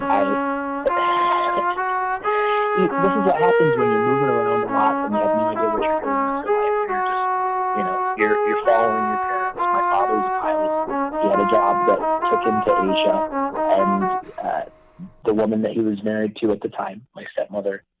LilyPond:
\new Staff \with { instrumentName = "trombone" } { \time 4/4 \tempo 4 = 135 cis'2 f'2 | fis'4 gis'4. cis'4 ais'8~ | ais'8 gis'2 cis'4 dis'8~ | dis'8 e'8 dis'8 cis'4 gis'4 fis'8~ |
fis'2~ fis'8 gis'4 fis'8~ | fis'4. f'4 fis'4 dis'8~ | dis'8 cis'8 dis'8 f'4. dis'8 f'8 | fis'8 f'8 dis'4 cis'8 dis'8 f'8 fis'8 | }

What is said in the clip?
I. this is what happens when you're moving around a lot and you have no idea what you're doing with your life, and you're just, you know, you're you're following your parents. My father was a pilot. He had a job that took him to Asia, and uh, the woman that he was married to at the time, my stepmother,